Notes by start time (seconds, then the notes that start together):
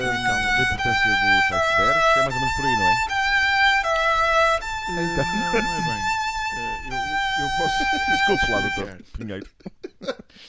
0.00 F#5
0.78 G5
1.51 E5
2.30 A5
3.08 G5
3.83 E5
4.61 A5
6.90 G5